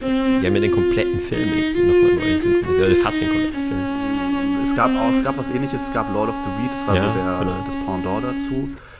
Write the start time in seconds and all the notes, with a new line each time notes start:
0.01 C4
0.43 F4
1.31 D#4
1.74 F4
2.18 D#4
2.41 F4
2.63 F#4
2.85 F4
3.07 D#4
3.53 C#4
4.80 C4
5.24 C#4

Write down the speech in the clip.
Die haben ja den kompletten Film nochmal neu synchronisiert, also fast den kompletten Film. Es gab auch, es gab was ähnliches, es gab Lord of the Weed, das war ja, so der, genau. das Pendant dazu.